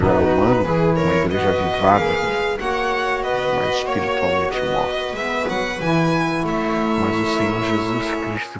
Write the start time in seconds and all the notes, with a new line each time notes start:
0.00 B3 D#4 F#4 B4
0.64 E3 E4 G#4
0.95 A#4 C#5
1.29 B3 F#4 B4 D#5
1.92 A#3 G#4 F5
2.26 G#3
2.58 A#3 F#4 C#5 F#5
3.22 B3 B4 D#5
3.86 A#3 C#5
4.50 B3 B4 D#5
5.12 G#3 E5
5.18 B3
5.48 F#3 F#5
5.80 E3 E4 G#5
6.43 A3 C#5 E5